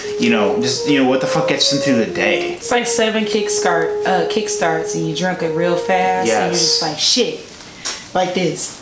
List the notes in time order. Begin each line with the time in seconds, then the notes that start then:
0.00 G#4
0.76 A#4
1.04 C5
1.57 C#5
2.06 F4
2.61 A#4
3.13 G#4
5.36 A#4